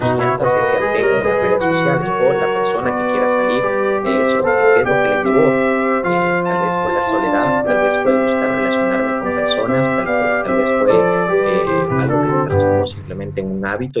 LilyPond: <<
  \new Staff \with { instrumentName = "trumpet" } { \time 4/4 \tempo 4 = 149 b'8 cis''8 dis''2. | fis''4 cis''2 d''4~ | d''2 e''4 f''4 | g''4 e''2 f''4 |
a''2. g''4 | e''2. d''4 | e''4 f''4 e''4 d''4~ | d''4 c''8 b'8 a'4 g'4 | }
  \new Staff \with { instrumentName = "horn" } { \time 4/4 fis'4 b'4. cis''8 b'4~ | b'4 ais'2 b'4~ | b'2 c''2 | d''4 c''2.~ |
c''2 d''2 | c''2. d''4 | c''4 d''4 c''2 | b'4 c''8 e'8 fis'4 d'4 | }
  \new Staff \with { instrumentName = "trombone" } { \time 4/4 dis'8 e'8 fis'4 gis'8 ais'8 gis'4 | fis'1~ | fis'4 g'2 a'4 | g'2. f'4~ |
f'2. g'4~ | g'1~ | g'2. a'4 | g'2 d'8 c'8 b4 | }
  \new Staff \with { instrumentName = "tuba" } { \time 4/4 b,4 b8 ais8 gis8 g8 gis8 fis8 | e4 fis2 b4~ | b4 g4 c'4 b8 a8 | b4 c'2 f4~ |
f4 f'8 e'8 d'8 c'8 b4 | c'2. b4 | c'4 b4 c'4 f4 | g8 fis8 e8 c8 d4 g,4 | }
>>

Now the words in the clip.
sientas ese apego a las redes sociales? O la persona que quiera salir de eso, ¿qué es lo que le llevó? Eh, tal vez fue la soledad, tal vez fue el buscar relacionarme con personas, tal, tal vez fue eh, algo que se transformó simplemente en un hábito